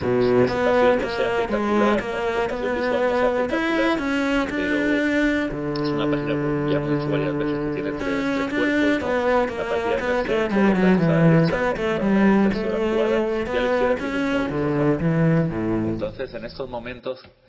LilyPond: \new Staff \with { instrumentName = "cello" } { \time 4/4 \tempo 4 = 120 b,4 b4 ais4 gis4 | ais4 b2 e'4 | cis'4 d'2 d4~ | d1 |
cis'4 d'4 b4 ais4 | b8 a8 g8 fis8 e4 b8 a8 | g4 a2 b4 | cis'4 d4 e4 a,4 | }